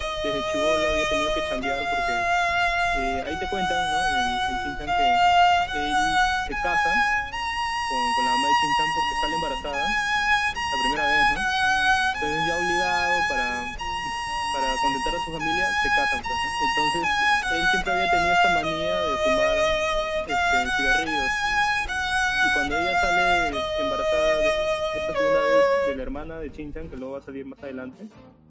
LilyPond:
\new Staff \with { instrumentName = "violin" } { \time 4/4 \tempo 4 = 74 dis''2 f''2 | fis''2 f''4 fis''4 | gis''4 ais''2. | gis''4 ais''8 gis''8 fis''4 gis''4~ |
gis''4 ais''2 gis''4 | ais''4 gis''8 fis''8 f''4 dis''4~ | dis''4 f''8 fis''8 gis''4 fis''4 | f''4 dis''2 cis''4 | }